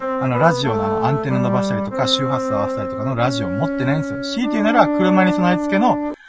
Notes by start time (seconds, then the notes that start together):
0.00 C4
0.32 B3
0.63 A3
1.28 G3
1.89 C4
3.16 C#4
4.41 D4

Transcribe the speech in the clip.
あの、ラジオのあの、アンテナ伸ばしたりとか、周波数合わせたりとかのラジオ持ってないんですよ。強いて言うなら、車に備え付けの、